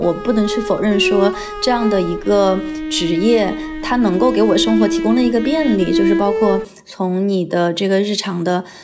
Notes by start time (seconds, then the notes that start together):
0.02 G#4
0.90 F#4
1.33 G#4
2.23 D#4
4.01 E4
5.35 D#4
5.79 E4
6.24 A4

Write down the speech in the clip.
我不能去否认说，这样的一个职业，它能够给我生活提供的一个便利，就是包括从你的这个日常的。